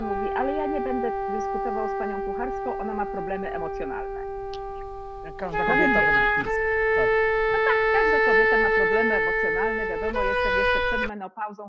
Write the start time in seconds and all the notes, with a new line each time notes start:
0.00 G4
5.51 G#4
6.45 A4
10.13 B4